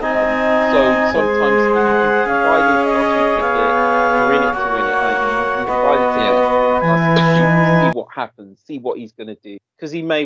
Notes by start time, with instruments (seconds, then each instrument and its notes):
0.00 cello C4, trombone D#4, saxophone D#5, clarinet G#5
1.13 cello G#3, trombone G#4, saxophone C5
1.73 clarinet F#5
2.25 cello C#4, saxophone C#5, clarinet F5
2.83 clarinet D#5
3.40 cello B3, clarinet F5
4.53 cello A#3, trombone F#4, clarinet F#5
5.65 cello B3, saxophone B4, clarinet D#5
6.80 cello E3, trombone E4, clarinet G#5
7.37 trombone D#4